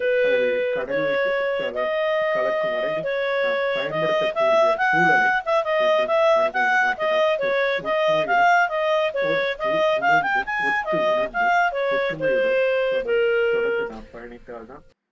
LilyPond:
\new Staff \with { instrumentName = "clarinet" } { \time 4/4 \tempo 4 = 138 b'2 cis''2 | dis''2. cis''4~ | cis''4 dis''4 e''4 fis''4~ | fis''8 e''8 dis''4 e''4 fis''4 |
dis''4 cis''4 dis''4 f''4 | dis''4 cis''4 dis''4 f''8 g''8 | gis''4 dis''4 f''4 cis''4 | c''2 ais'2 | }